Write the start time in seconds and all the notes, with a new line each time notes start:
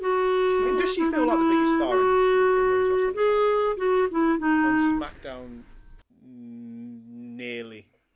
0.00 F#4
0.96 E4
1.10 D#4
1.26 E4
1.87 F#4
3.13 G#4
3.76 F#4
4.11 E4
4.38 D#4